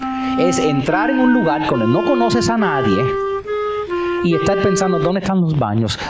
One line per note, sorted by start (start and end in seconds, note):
0.00 0.85 C4
0.85 1.70 D#4
1.70 2.56 F4
2.57 3.43 G4
3.44 3.86 G#4
3.87 4.29 F4
4.29 5.14 G4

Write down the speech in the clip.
es entrar en un lugar donde no conoces a nadie, y estar pensando, ¿dónde están los baños?